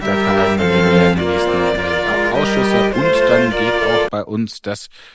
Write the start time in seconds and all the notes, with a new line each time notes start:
0.00 G3 G4 A#4 E5
0.57 F3 C4 A4 F5
1.16 A#3 F4 D5
1.45 C4
1.75 A#3 F4 A#4
2.07 G#3
2.33 G3 G4 D#5
2.91 A3 F4 C5
3.50 A#3 A#4 D5
3.79 A4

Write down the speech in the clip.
Da tagen dann regulär die nächsten äh, Ausschüsse und dann geht auch bei uns das